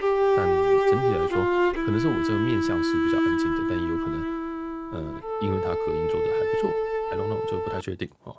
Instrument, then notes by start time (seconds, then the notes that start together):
violin
0.00 G4
1.30 F4
1.75 E4
5.21 A4